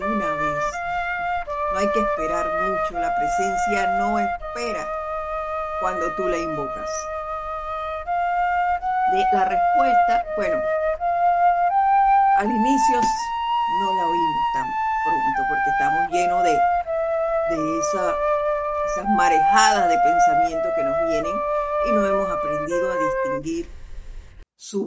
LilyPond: \new Staff \with { instrumentName = "flute" } { \time 4/4 \tempo 4 = 82 d''4 f''4 d''4 dis''4 | f''2 dis''2~ | dis''2. f''4 | fis''4 f''4 dis''4 f''4 |
g''4 a''4 ais''2 | a''4 g''4 f''4 e''4 | d''2 g''4 f''4 | e''4 d''2 c''4 | }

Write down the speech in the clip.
una vez. No hay que esperar mucho. La presencia no espera cuando tú la invocas. De la respuesta, bueno, al inicio no la oímos tan pronto porque estamos llenos de, de esa esas marejadas de pensamiento que nos vienen y no hemos aprendido a distinguir su